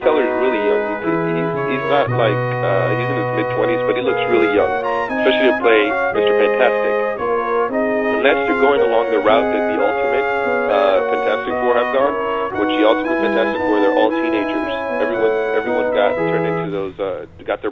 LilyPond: <<
  \new Staff \with { instrumentName = "trumpet" } { \time 4/4 \tempo 4 = 115 b'2. cis''4 | dis''2.~ dis''8. f''16~ | f''8. fis''8 ais''8 gis''4 f''4 dis''16~ | dis''4.~ dis''16 cis''4 dis''4 f''16~ |
f''8. fis''2 f''4~ f''16~ | f''8 gis''8 fis''4 dis''4 cis''4 | fis''4 gis''4 a''4 gis''4~ | gis''4 fis''4. e''4. | }
  \new Staff \with { instrumentName = "horn" } { \time 4/4 fis'4 gis'2~ gis'8 ais'8 | b'1~ | b'8. cis''4 dis''4 cis''4 c''16~ | c''4.~ c''16 ais'4 gis'4~ gis'16~ |
gis'8. cis''4 dis''4 cis''4~ cis''16~ | cis''2 b'4 ais'4 | b'1 | cis''2 b'2 | }
  \new Staff \with { instrumentName = "trombone" } { \time 4/4 dis'2 e'2 | fis'2.~ fis'8. gis'16~ | gis'8. fis'8 f'8 dis'4 f'8 fis'8 gis'16~ | gis'4.~ gis'16 f'4 dis'4 cis'16~ |
cis'16 f'8 ais'4 gis'2~ gis'16~ | gis'4 fis'2 e'4 | fis'4 e'4 b4 e'4~ | e'2 dis'4 gis'4 | }
  \new Staff \with { instrumentName = "tuba" } { \time 4/4 b4 gis4 e4 cis4 | b,2~ b,8. b4 ais16~ | ais16 gis8 ais4 c'4 cis'4 gis16~ | gis4.~ gis16 ais4 c'4 cis'16~ |
cis'16 c'8 ais4 c'4 cis'4~ cis'16 | b4 ais4 b4 cis'4 | dis'4 e'4 dis'4 e'8 dis'8 | cis'8 b8 a4 b4 e4 | }
>>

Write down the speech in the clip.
Teller is really young. You could, he's he's not like uh he's in his mid twenties, but he looks really young, especially to play Mr. Fantastic. Unless you're going along the route that the Ultimate uh Fantastic Four have gone, which the Ultimate Mhm. Fantastic Four, they're all teenagers. Everyone's everyone got turned into those uh got their